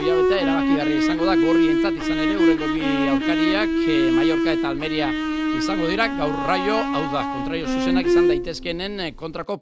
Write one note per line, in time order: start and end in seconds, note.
0.00 0.38 F#4
0.38 0.78 C#4
0.78 1.17 D#4
1.17 1.98 E4
2.00 2.37 D#4
2.37 2.58 E4
2.58 2.79 D#4
2.79 3.20 C#4
3.20 3.57 D#4
3.57 4.78 E4
4.82 5.99 D#4
5.99 7.60 C#4
7.63 8.03 C4
8.04 8.44 F4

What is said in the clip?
hilabetea erabakigarria izango da gorrientzat izan ere urrengo bi aurkariak e, Mallorca eta Almeria izango dira gaur Raio hau da kontraio zuzenak izan daitezkenen e, kontrako